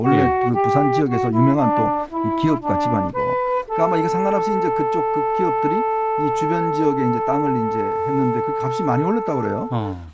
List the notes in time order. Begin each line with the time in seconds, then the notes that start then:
0.02 F#4
0.51 G4
1.06 F#4
1.30 E4
1.55 D4
2.08 E4
2.59 D4
3.13 B4
3.67 A4